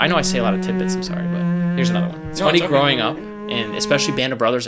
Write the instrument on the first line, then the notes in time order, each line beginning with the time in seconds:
cello
0.00 F#3
1.08 F3
2.10 D#3
3.19 G#3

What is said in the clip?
I know I say a lot of tidbits. I'm sorry, but here's another one. It's No, funny it's okay. growing up, and especially Band of Brothers.